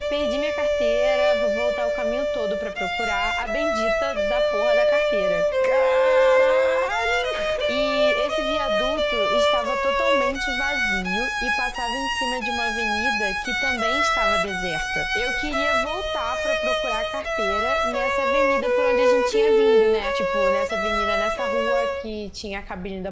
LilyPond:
\new Staff \with { instrumentName = "violin" } { \time 4/4 \tempo 4 = 87 d''1 | f''4 e''4 d''2 | c''2 f''8 dis''8 d''4 | dis''4 d''4 cis''4 fis''4 |
gis''4 ais''4 gis''4. fis''8 | e''4 fis''4. e''8 dis''4~ | dis''4 e''4 cis''4 b'4 | a'4 cis''4 e''4 cis''4 | }